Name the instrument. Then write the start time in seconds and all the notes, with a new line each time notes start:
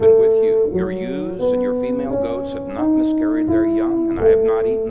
tuba
0.00 A3
0.72 F#3
1.39 B3
2.10 C#4
2.77 D#4
3.48 E4
4.20 A3